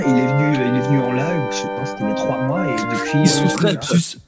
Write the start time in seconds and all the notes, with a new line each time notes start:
0.00 G#3 D4 C5 F5
0.52 G3 B4 G5
1.99 C4 D#4 C5
2.53 D4 F4 F5
2.79 A#4
3.04 D#4 G5
3.32 D4